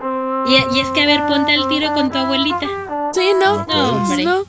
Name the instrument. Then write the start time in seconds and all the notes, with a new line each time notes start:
trombone
0.00 C4
1.07 D4
1.55 C4
1.83 D4
2.10 E4
2.49 F4
2.63 G4
2.88 D4
3.16 E4
3.68 F4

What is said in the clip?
Y, y, es que, a ver, ponte al tiro con tu abuelita. Sí, no. No, hombre.